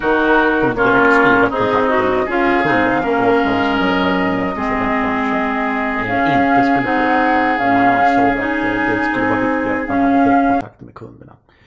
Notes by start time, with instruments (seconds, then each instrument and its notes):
0.00 bassoon D#3, clarinet D#4, oboe F#4, flute A#4
0.74 bassoon A#3, clarinet C#4, oboe F4, flute C#5
1.49 bassoon C4, oboe D#4, clarinet G#4, flute D#5
1.88 clarinet F#4
2.25 bassoon C#4, clarinet F4, oboe G#4, flute F5
2.63 bassoon C4, clarinet D#4
3.03 bassoon A#3, clarinet C#4, oboe A#4
3.43 bassoon G#3
3.77 bassoon F#3, flute D#5
4.55 bassoon G#3, clarinet C4, oboe G#4
6.06 bassoon C#4, clarinet C#4, flute F5
6.82 bassoon C4, clarinet D#4, flute F#5
7.58 bassoon C#4, clarinet C#4, flute F5
8.38 clarinet D#4, flute G#5
9.12 bassoon C4
9.87 bassoon C#4, clarinet C#4, flute F5